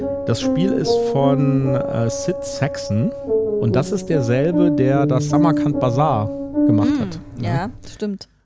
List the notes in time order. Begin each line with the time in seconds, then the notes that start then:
0.00 C#4
0.41 C4
0.84 A#3
1.20 C4
1.64 C#4
3.27 A3
3.45 G#3
3.70 F#3
4.11 C#4
4.51 D4
4.92 D3
5.29 D4
5.73 C#4
6.53 D4